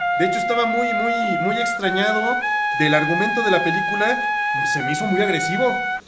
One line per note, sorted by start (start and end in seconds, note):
0.00 1.80 F5
1.82 2.42 F#5
2.42 4.79 G#5
4.79 5.99 F#5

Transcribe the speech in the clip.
De hecho, estaba muy, muy, muy extrañado del argumento de la película. Se me hizo muy agresivo.